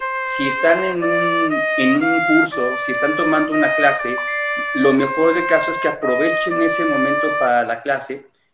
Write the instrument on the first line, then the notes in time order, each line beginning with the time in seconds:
trumpet
0.00 C5
1.00 D5
1.49 D#5
2.00 F5
2.51 D5
3.50 D#5
3.98 D5
4.99 C5
6.01 D#5
6.49 D5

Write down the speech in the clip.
si están en un, en un curso, si están tomando una clase, lo mejor del caso es que aprovechen ese momento para la clase